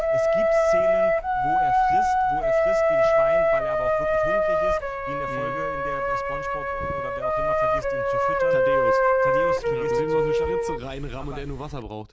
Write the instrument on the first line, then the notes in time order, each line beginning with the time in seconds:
flute
0.00 E5
1.21 F#5
2.41 E5
3.59 D#5
4.81 C#5
7.21 D#5
7.82 C#5
8.39 C5
9.62 A#4